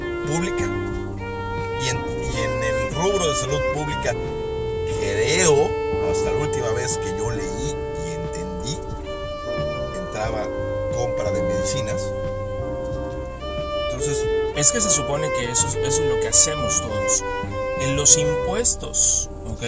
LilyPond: \new Staff \with { instrumentName = "violin" } { \time 4/4 \tempo 4 = 103 f'2 ais'2 | c''4 d''4 c''8 ais'8 a'4~ | a'1~ | a'2.~ a'8 d''8~ |
d''4. c''2~ c''8~ | c''2. d''4 | a'4 d''4 c''8 ais'8 a'4 | d''4 c''8 b'8 c''4 b'4 | }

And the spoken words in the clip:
pública y en, y en el rubro de salud pública creo, hasta la última vez que yo leí compra de medicinas. Entonces... Es que se supone que eso, eso es lo que hacemos todos. En los impuestos ¿ok?